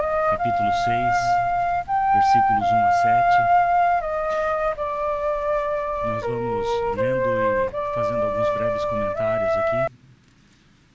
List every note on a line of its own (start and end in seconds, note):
0.00 0.37 D#5
0.38 1.84 F5
1.86 2.59 G5
2.60 4.00 F5
4.00 4.74 D#5
4.76 6.22 D5
6.22 6.95 A#4
6.96 7.70 C5
7.72 9.14 D5
9.14 9.87 E5